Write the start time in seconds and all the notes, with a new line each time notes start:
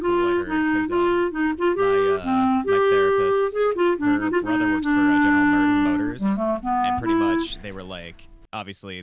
0.00 F4
0.46 D#4
0.88 F4
1.31 D#4
1.58 F4
1.75 G4
2.23 C4
2.64 G4
3.52 G#4
3.75 F4
3.97 D4
4.18 D#4
4.30 F4
4.42 D#4
4.81 D4
6.18 G3
6.36 A3
6.62 B3
7.01 E4